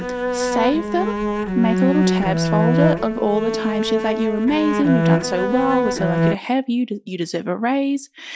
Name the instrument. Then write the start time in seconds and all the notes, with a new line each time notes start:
cello
0.00 B3
0.73 G#3
1.46 F#3
2.24 E3
2.98 A3
4.50 G#3
4.85 E3
5.21 B3
5.99 E3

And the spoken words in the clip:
Save them make a little tabs folder of all the times she's like, You're amazing, you've done so well, we're so lucky to have you, you deserve a raise.